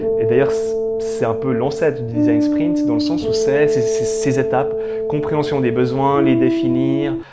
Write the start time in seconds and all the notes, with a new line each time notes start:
0.00 A3
2.13 D4
3.21 A3
6.14 E4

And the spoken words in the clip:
et d'ailleurs, c'est un peu l'ancêtre du design sprint dans le sens où c'est ces étapes, compréhension des besoins, les définir,